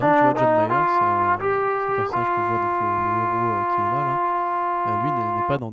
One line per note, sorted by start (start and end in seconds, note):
0.00 0.35 D4
0.35 0.69 D#4
0.69 1.39 F4
1.40 2.09 G4
2.12 5.59 F4